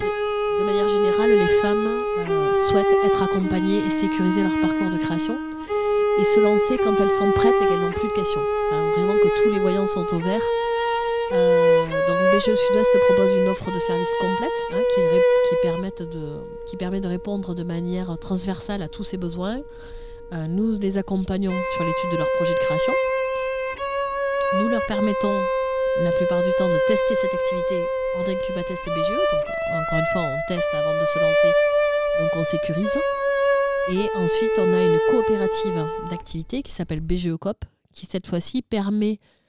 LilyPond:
\new Staff \with { instrumentName = "violin" } { \time 4/4 \tempo 4 = 53 gis'2 g'4 dis'4~ | dis'4 gis'4 g'4 gis'4~ | gis'4 ais'4 b'8 cis''8 b'4 | ais'4 b'4 ais'2~ |
ais'2. c''4~ | c''4 cis''4 c''2~ | c''4. d''8 e''4 d''4~ | d''4 cis''4 a'2 | }